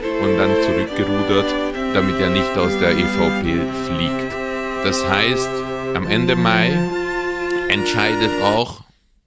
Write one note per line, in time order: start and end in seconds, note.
0.00 0.88 A3
0.00 0.89 E4
0.00 0.86 A4
0.00 0.86 C5
0.86 1.74 B3
0.86 1.73 D4
0.86 4.31 G4
0.86 1.72 D5
1.73 2.58 C4
1.73 2.60 C4
1.73 2.57 E5
2.57 3.44 G3
2.57 3.44 B3
2.57 3.43 F5
3.44 4.30 C3
3.44 4.30 C4
3.44 6.01 E5
4.30 5.16 C4
4.30 6.02 G4
4.30 7.73 C5
5.16 6.02 C3
6.02 6.89 F3
6.02 8.58 F4
6.02 7.75 A5
6.89 7.74 F4
7.73 8.58 D4
7.73 8.58 A#4
7.73 8.58 A#5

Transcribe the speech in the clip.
und dann zurückgerudert, damit er nicht aus der EVP fliegt. Das heißt, am Ende Mai entscheidet auch